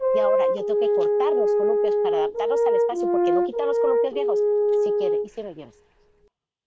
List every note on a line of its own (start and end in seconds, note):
0.00 0.57 C5
0.57 2.31 G#4
2.34 2.91 A#4
2.91 3.49 F4
3.52 4.10 A#4
4.11 5.28 G#4